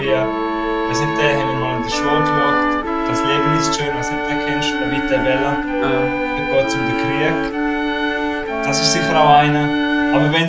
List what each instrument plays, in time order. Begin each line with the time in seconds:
0.00 cello A3, clarinet E4, flute A4, oboe C#5
1.89 cello B3, clarinet D4, oboe D5
2.37 flute G#4
2.81 cello C#4, clarinet E4, flute A4, oboe E5
3.77 clarinet D4, cello D4, oboe F#5
4.70 cello C#4
5.63 cello B3, oboe G5
5.69 flute B4
6.59 cello C#4, clarinet E4, flute A4
7.51 cello D4, clarinet D4, oboe F#5
8.46 clarinet A3, cello C#4, oboe G5
9.39 clarinet D4, cello D4, oboe F#5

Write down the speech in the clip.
wie weiß nicht, den haben wir mal in der Schule geschaut. Das Leben ist schön, weiß nicht, den kennst La Vita è Bella. Ja. Da geht es um den Krieg. Das ist sicher auch einer. Aber wenn